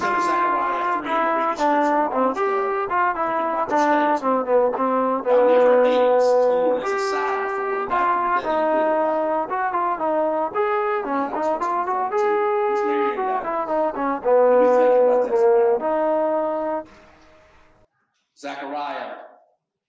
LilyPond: \new Staff \with { instrumentName = "trombone" } { \time 4/4 \tempo 4 = 114 f'2 e'4 d'4 | c'8 g'4 f'8 e'4 d'4 | c'8 b8 c'4 b2~ | b4 g'2 f'4 |
dis'2 fis'8 f'8 dis'4 | gis'4 cis'8 dis'8 f'8 fis'8 gis'4~ | gis'4 fis'8 e'8 dis'8 cis'8 b4~ | b4 ais4 dis'2 | }